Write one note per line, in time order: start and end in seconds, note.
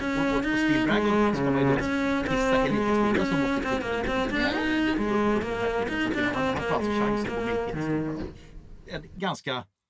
0.00 0.43 C#4
0.43 0.88 D#4
0.88 1.33 G#3
1.33 1.79 C#3
1.79 2.25 C#4
2.26 2.69 C4
2.69 3.15 G#3
3.17 3.62 C#4
3.63 3.81 C4
3.81 4.04 A#3
4.07 4.29 C4
4.30 4.51 D4
4.51 4.97 D#4
4.97 5.42 G#3
5.42 5.87 A#3
5.88 6.11 D#4
6.14 6.34 D4
6.34 6.57 C4
6.57 6.79 A#3
6.79 7.24 G#3
7.27 7.73 A#3
7.73 8.18 D#3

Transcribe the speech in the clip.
Och, och, och Steel Dragon ska man ju då gissa är lika stora som Motley Crue eller någonting sånt här Mm. eh, under den här tiden. Så att det, han, han får alltså chansen att gå med i ett jättestort band. En ganska